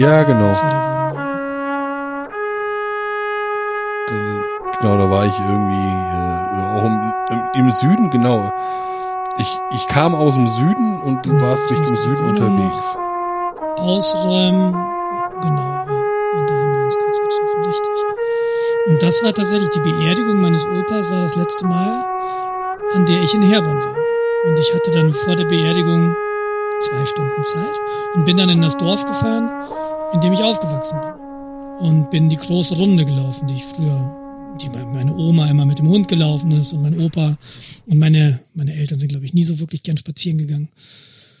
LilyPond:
\new Staff \with { instrumentName = "trombone" } { \time 4/4 \tempo 4 = 52 dis'4 cis'4 gis'2 | fis'1~ | fis'4.~ fis'16 gis'4 fis'8 f'8 dis'16~ | dis'8. f'8 fis'8 gis'2 ais'16~ |
ais'8. gis'2 fis'4 gis'16~ | gis'8. ais'4 gis'2~ gis'16~ | gis'8. cis'4 dis'4~ dis'16 cis'4~ | cis'1 | }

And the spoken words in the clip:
ja, genau. Vor der Wohnung, ja. Da- Genau, da war ich irgendwie äh, auch im, im, im Süden, genau. Ich, ich kam aus dem Süden und du Genau, warst ich Richtung Süden unterwegs. Ausräumen, genau, ja. Und da haben wir uns kurz getroffen, richtig. Und das war tatsächlich die Beerdigung meines Opas, war das letzte Mal, an der ich in Herborn war. Und ich hatte dann vor der Beerdigung zwei Stunden Zeit und bin dann in das Dorf gefahren, in dem ich aufgewachsen bin. Und bin die große Runde gelaufen, die ich früher, die meine Oma immer mit dem Hund gelaufen ist und mein Opa und meine, meine Eltern sind, glaube ich, nie so wirklich gern spazieren gegangen.